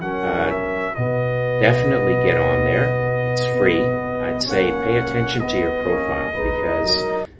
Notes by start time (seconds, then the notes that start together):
0.00 F#3 C#4 A#4 F#5
0.49 E5
0.95 B2 B3 F#4 D#5
3.52 B3
4.44 A#3 C#4 F#5
5.39 B3 D#5
5.87 A#3 C#4
6.33 G#3 D#4 B4
6.80 F#3 A#4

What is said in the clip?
uh, definitely get on there. It's free. I'd say pay attention to your profile because